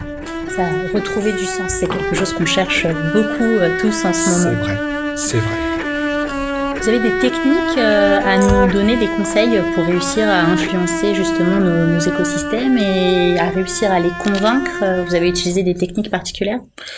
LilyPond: \new Staff \with { instrumentName = "cello" } { \time 4/4 \tempo 4 = 124 d'8 e'8 fis'4 g'8 fis'4. | g'8 e'8 cis'8 d'16 e'16 d'4 fis'4 | e'4 d'2 e'4 | d'4 cis'4 fis'4 e'4 |
d'4 b4 e'2~ | e'8 cis'8 dis'4 e'2 | d'2 g'2 | f'1 | }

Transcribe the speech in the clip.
Ça, retrouver du sens, c'est quelque chose qu'on cherche beaucoup euh, tous en ce moment. C'est vrai, c'est vrai. Vous avez des techniques euh, à nous donner, des conseils pour réussir à influencer justement nos, écosystèmes et à réussir à les convaincre? Vous avez utilisé des techniques particulières?